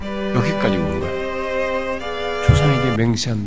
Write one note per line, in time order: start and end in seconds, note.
0.00 1.00 G3
0.00 2.01 G4
0.00 1.01 B4
0.00 1.01 D5
1.01 1.99 C4
1.01 1.99 C5
1.01 1.99 D#5
1.99 2.96 B3
1.99 2.96 G#4
1.99 2.96 D5
1.99 2.96 F5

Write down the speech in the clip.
여기까지 오는 거예요. 조상에게 맹세한